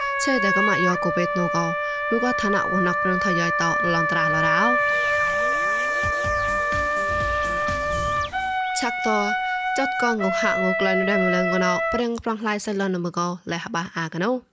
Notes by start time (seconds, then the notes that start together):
0.00 C#5
0.93 D5
8.32 F#5
10.19 E5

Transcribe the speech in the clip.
ចេតកមកយកគូពេណូកោនោះក៏ឋានៈវណកប្រងថយតឡនត្រាឡរោឆាក់តចត់កងងហា ងក្លែងនៅដែរមលងណោប្រឹងប្រងឡៃសលនមកោលះបាអាកណោ